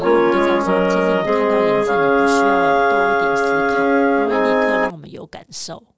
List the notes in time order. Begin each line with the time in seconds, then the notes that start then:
0.00 A#3 C#4 F4 C#5
0.34 G#3
0.64 F#3 A#4 D#5
1.24 G#3 C4 G#4
1.84 C#3 C#4 F5
3.70 C#4
4.28 C4 D#4 G#5